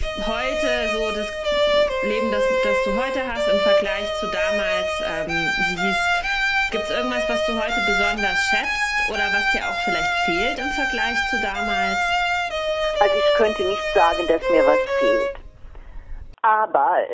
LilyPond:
\new Staff \with { instrumentName = "violin" } { \time 4/4 \tempo 4 = 125 dis''2. d''4 | c''2. d''4 | dis''2. g''4 | f''4 g''4 dis''2 |
f''4 g''4 gis''4 g''4 | f''2 g''2 | f''2 dis''4 d''4 | dis''2 c''4 cis''4 | }